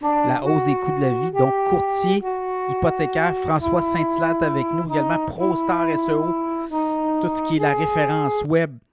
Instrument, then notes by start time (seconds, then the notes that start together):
saxophone
0.01 D4
0.42 F#4
1.31 G4
2.19 F#4
3.57 E4
4.86 D#4
5.35 E4
6.68 D#4
7.56 G#4